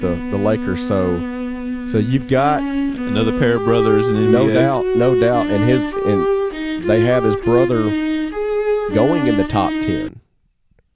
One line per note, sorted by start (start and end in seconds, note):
0.00 2.35 B3
2.35 2.95 C#4
2.97 3.55 B3
3.55 4.14 G4
4.14 4.42 F#4
4.42 4.72 E4
4.73 5.32 F#4
5.32 5.91 D4
5.91 6.50 G4
6.51 6.81 D#4
6.83 7.10 F4
7.10 7.40 G4
7.43 7.71 F4
7.71 8.30 D#4
8.31 8.90 G#4
8.90 9.48 D4
9.48 10.08 D#4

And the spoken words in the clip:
the the Lakers. So so you've got Another pair of brothers in the NBA. no doubt, no doubt, and his and they have his brother going in the top ten.